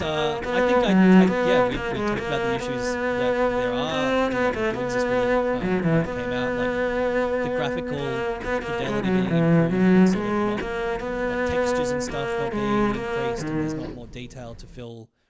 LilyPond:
\new Staff \with { instrumentName = "cello" } { \time 4/4 \tempo 4 = 139 ais4 b4 fis4 b4 | ais8 gis8 ais4 b2~ | b4 c'4 b8 a8 b4~ | b4 fis8 e8 b2~ |
b2~ b8 ais4 b8 | ais8 gis8 fis8 e4 fis4 gis8~ | gis8 ais4 b2~ b8 | ais4 gis4 ais4 dis4 | }